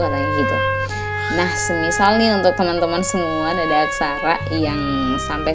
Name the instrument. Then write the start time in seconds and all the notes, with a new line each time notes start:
oboe
0.00 C5
0.88 G#4
2.76 C#5
4.61 D#5